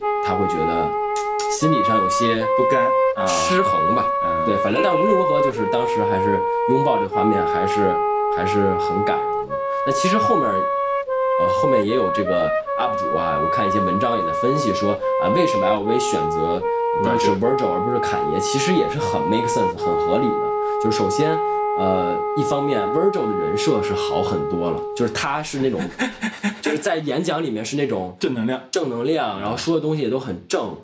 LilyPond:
\new Staff \with { instrumentName = "saxophone" } { \time 4/4 \tempo 4 = 76 gis'2 cis''4 c''4 | cis''2 c''4 ais'4~ | ais'4 gis'2. | cis''2 c''4 cis''8 dis''8 |
cis''2. c''4 | gis'4 ais'4 gis'2 | ais'4 gis'2.~ | gis'1 | }